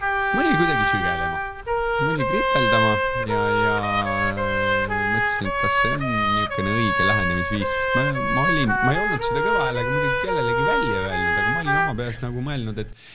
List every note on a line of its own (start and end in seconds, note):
0.00 1.62 G4
1.66 2.18 A#4
2.18 3.26 C5
3.28 3.81 A#4
3.81 4.05 D#5
4.05 4.32 C#5
4.36 4.88 C5
4.88 5.42 G#4
5.43 5.98 C#5
6.00 6.49 D#5
6.49 7.57 C#5
7.59 8.13 C5
8.13 8.67 C#5
8.67 8.93 F#4
8.93 9.19 G#4
9.19 9.73 A#4
9.73 10.27 B4
10.27 11.08 A#4
11.10 11.64 G#4
11.65 11.92 G4